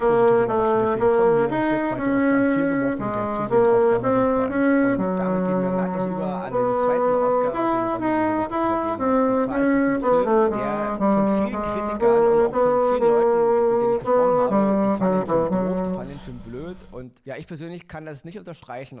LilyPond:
\new Staff \with { instrumentName = "bassoon" } { \time 4/4 \tempo 4 = 120 ais4 a4 ais4 dis'4 | cis'2 gis4 ais4 | c'4 cis'4 fis2~ | fis4 b2 e'4 |
dis'4 e'4 c'4 cis'4 | b8 a8 gis4 g4 gis4 | ais4 b4 ais2 | b4 g4 fis8 e8 fis4 | }